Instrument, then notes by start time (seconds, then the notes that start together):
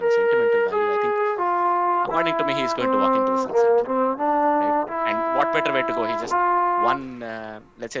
trombone
0.00 A#4
0.71 G#4
1.38 F4
2.10 E4
2.79 C4
3.49 A#3
3.84 C4
4.17 D4
4.87 E4
6.30 F4